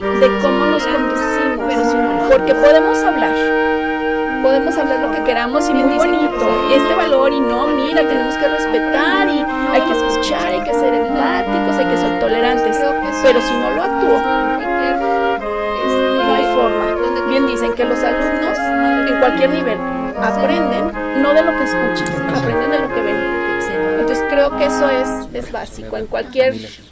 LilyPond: <<
  \new Staff \with { instrumentName = "flute" } { \time 4/4 \tempo 4 = 76 d''4 dis''4 f''4 g''4~ | g''2. f''4 | dis''4 d''4 g''2~ | g''4 f''2~ f''8 g''8~ |
g''8 gis''4 g''4 f''4 dis''8~ | dis''8 f''8 dis''8 cis''4 dis''4 f''8 | dis''8 cis''4 dis''4 c''4. | cis''4 c''8 ais'4. gis'4 | }
  \new Staff \with { instrumentName = "oboe" } { \time 4/4 ais'4. a'8 ais'2~ | ais'1 | c''4 ais'2. | c''4. ais'2~ ais'8~ |
ais'8 c''4 ais'4 gis'8 ais'8 c''8~ | c''4. ais'4 gis'4.~ | gis'4. ais'4 gis'4.~ | gis'8 g'8 gis'4. g'8 dis'4 | }
  \new Staff \with { instrumentName = "clarinet" } { \time 4/4 g'8 f'8 dis'4 d'4 dis'4~ | dis'2. f'4~ | f'2 dis'2~ | dis'4. d'8 c'8 d'4 dis'8~ |
dis'4. cis'8 dis'8 f'8 g'8 gis'8 | fis'8 f'2 dis'4 cis'8~ | cis'4 c'8 ais4 dis'4. | cis'8 dis'8 f'4 dis'8. cis'16 c'4 | }
  \new Staff \with { instrumentName = "bassoon" } { \time 4/4 g4 c'4 ais4 dis4~ | dis2 dis'4 d'4 | a4 ais4 dis4 dis'8 d'8 | c'8 ais8 gis8 ais8 gis8 g8 f8 dis8~ |
dis8 gis4 ais8 c'8 cis'4 gis8~ | gis8 a4 ais4 c'4 cis'8~ | cis'8 f4 g4 gis4 f8~ | f8 dis8 cis4 dis4 gis,4 | }
>>